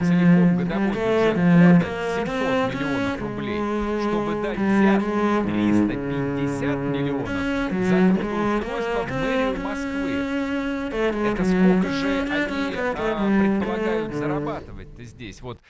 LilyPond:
\new Staff \with { instrumentName = "cello" } { \time 4/4 \tempo 4 = 132 f4. g8 a4 f4 | ais4 c'4 cis'4 gis4~ | gis2 g4 gis4 | gis,4 cis2. |
cis'4 fis4 gis4 ais4 | c'4 cis'2. | a8 gis8 fis4 cis'4 d'8 cis'8 | b8 a8 g4 a4 d4 | }